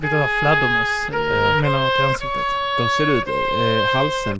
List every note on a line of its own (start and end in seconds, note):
0.02 1.11 G#4
1.12 1.63 A#4
1.63 2.17 C5
2.20 3.25 C#5
3.25 4.34 C5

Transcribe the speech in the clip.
lite fladdermöss emellanåt i ansiktet. De ser ut, eh, halsen